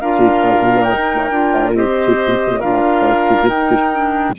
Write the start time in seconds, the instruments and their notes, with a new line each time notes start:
0.00 bassoon D4, clarinet F4, oboe A#4, flute F5
0.83 clarinet D#4, bassoon D#4, flute G5
1.30 bassoon D4, clarinet F4
1.74 bassoon C4, clarinet G4, oboe C5, flute D#5
2.59 bassoon D4, clarinet F4, oboe A#4, flute F5
3.46 bassoon D#4, clarinet D#4, flute G5
3.93 clarinet D4